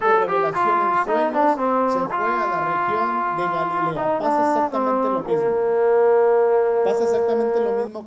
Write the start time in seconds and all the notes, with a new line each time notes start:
0.00 A4
0.27 G4
0.54 F4
1.07 D#4
1.33 D4
1.57 C4
2.10 F4
3.96 D#4
4.22 D4
4.71 C4
5.26 A#3